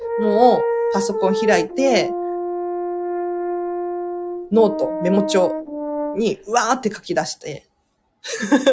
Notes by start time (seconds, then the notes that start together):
0.00 A#4
1.11 A4
1.69 F4
4.52 D#4
5.66 D4